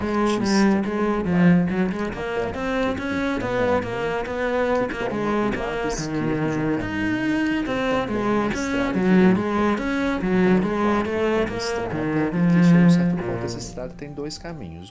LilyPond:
\new Staff \with { instrumentName = "cello" } { \time 4/4 \tempo 4 = 141 gis4 g4 gis4 f4 | fis8 gis8 ais4 c'4 cis'4 | b4 ais4 b4. ais8 | gis4 ais4 dis2 |
dis'2 c'4 gis4 | cis'4 fis4 gis4 cis'4 | fis4 gis4 a4 ais4 | dis4 f2 ais,4 | }